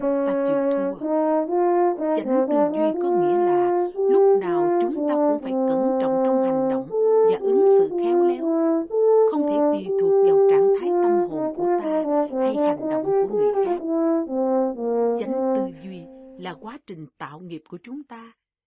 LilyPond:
\new Staff \with { instrumentName = "horn" } { \time 4/4 \tempo 4 = 122 cis'2 dis'4 f'4 | dis'8 c'8 d'8 dis'8 f'2 | g'4 f'4 d'4 c'4~ | c'2 a'4 g'4 |
f'4 e'4 a'4 d'4 | g'2 f'4 dis'8 f'8 | dis'8 d'8 c'8 d'8 dis'8 g'8 gis'8 g'16 f'16 | e'4 c'4 ais4 c'4 | }